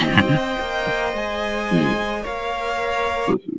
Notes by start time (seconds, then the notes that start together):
0.00 C4 C5 D#5 G5
0.59 A#3
1.13 G#3 G#5
2.22 A#3 A#4 C#5 F5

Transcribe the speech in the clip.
ねえそうです。